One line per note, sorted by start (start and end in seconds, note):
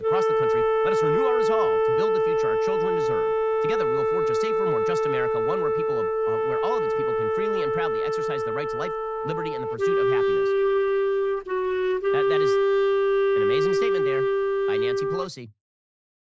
0.00 9.78 A4
9.78 11.42 G4
11.45 12.00 F#4
12.00 15.28 G4